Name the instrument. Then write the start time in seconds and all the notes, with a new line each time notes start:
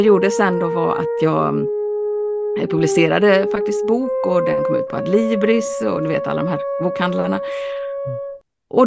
horn
0.00 A#4
1.33 G#4
2.65 G4
3.12 G#4
3.99 C5
4.87 C#5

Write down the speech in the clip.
gjorde sen då var att jag jag publicerade faktiskt bok och den kom ut på Adlibris och du vet alla de här bokhandlarna. Och